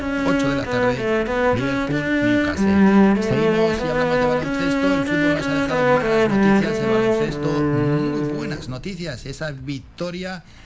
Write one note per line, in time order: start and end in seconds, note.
0.00 0.63 C#4
0.65 0.96 B3
0.97 1.26 A3
1.26 1.58 B3
1.58 1.90 C#4
1.91 2.54 D4
2.57 3.16 G3
3.16 3.78 A3
3.78 4.42 B3
4.43 5.06 C#4
5.06 5.38 D4
5.39 5.69 C#4
5.69 6.01 B3
6.01 6.30 A3
6.30 6.61 G3
6.64 7.27 A3
7.29 8.55 D3